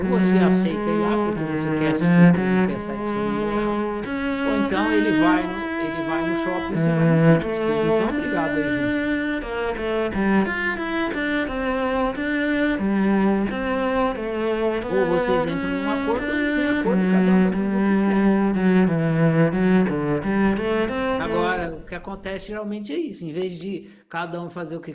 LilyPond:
\new Staff \with { instrumentName = "cello" } { \time 4/4 \tempo 4 = 89 fis4 gis4 dis4 f8 fis8 | gis2 cis'4 dis'4 | e'2 e4 a4 | d'2 ais8 a8 g8 f'8 |
e'8 d'8 c'4 d'4 g4 | c'4 a4 b4 cis'4 | d'4 fis4 g4. fis8 | e4 fis8 d8 g8 a8 c'8 a8 | }